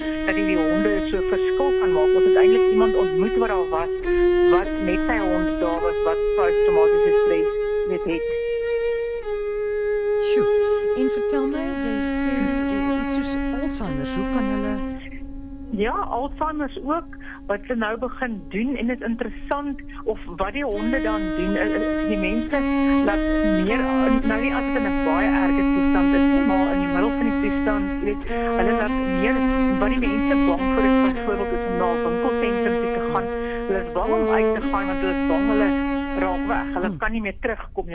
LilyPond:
\new Staff \with { instrumentName = "viola" } { \time 4/4 \tempo 4 = 52 dis'4 fis'2~ fis'8 f'8 | dis'4 gis'2 ais'4 | gis'2 cis'2 | c'4 cis'2.~ |
cis'2 dis'4. cis'8 | dis'8 c'8 cis'2.~ | cis'8 ais8 c'4 cis'8 c'8 ais4~ | ais4. a8 cis'2 | }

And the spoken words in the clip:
dat die honde so verskil kan maak. Ons het eintlik iemand ontmoet wat daar was wat met sy hond daar was wat posttraumatiese stres weet het. Sjoe. En vertel my, jy sê eh, iets soos Alzheimer, hoe kan hulle Ja, Alzheimer ook wat hulle nou begin doen en dit is interessant of wat die honde dan doen is die mense laat meer nou nie as dit in 'n baie erge toestand is nie, maar in die middel van die toestand, jy weet, hulle laat meer wat die mense bang vir is byvoorbeeld is om na 'n winkelsentrum toe te gaan. Hmm. Hulle is bang om uit te gaan want hulle is bang hulle raak weg. Hulle hmm. kan nie meer terugkom nie.